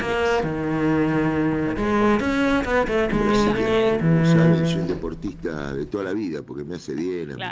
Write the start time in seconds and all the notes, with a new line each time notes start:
0.00 A#3
0.42 D#3
1.76 G#3
2.20 C#4
2.64 B3
2.87 A3
3.12 G#3
3.55 A3
4.00 E3